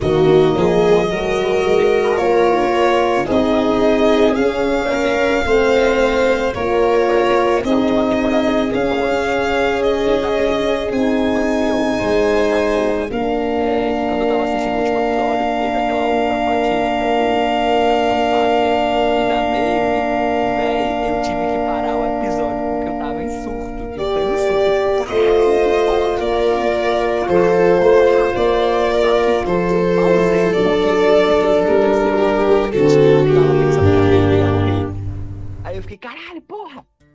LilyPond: <<
  \new Staff \with { instrumentName = "violin" } { \time 4/4 \tempo 4 = 55 dis''2 cis''4 dis''4 | f''2 cis''4 dis''4 | f''4 dis''4 gis''2 | f''1~ |
f''1~ | f''2 d''4 dis''4 | d''4 c''4 d''4 c''4 | d''4 ais'4 a'8 g'4. | }
  \new Staff \with { instrumentName = "viola" } { \time 4/4 fis'8 gis'8 ais'2 gis'4~ | gis'8 ais'8 c''4 ais'4 gis'4~ | gis'2. c''4 | ais'1~ |
ais'1~ | ais'2. c''4 | ais'4 a'8 c''4 ais'8 a'4~ | a'4. g'8 fis'4 d'4 | }
  \new Staff \with { instrumentName = "horn" } { \time 4/4 ais4 fis'4 f'4 dis'4 | cis'4 c'4 f'4 dis'4 | cis'2 dis'2 | d'1~ |
d'1~ | d'2 g'4 f'4~ | f'2.~ f'8 e'8 | d'2 c'8 ais4. | }
  \new Staff \with { instrumentName = "tuba" } { \time 4/4 dis8 f8 fis8 gis8 ais4 c'4 | cis'4 a4 ais4 c'4 | cis'2 c'4 gis4 | ais1~ |
ais1~ | ais2. a4 | ais4 f8 a8 ais4 f4 | fis4 g4 d4 g,4 | }
>>